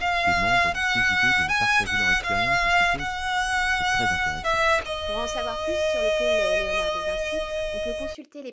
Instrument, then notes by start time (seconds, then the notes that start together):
violin
0.00 F5
0.74 F#5
1.48 G#5
1.85 F#5
2.23 F5
2.99 F#5
4.43 E5
4.85 D#5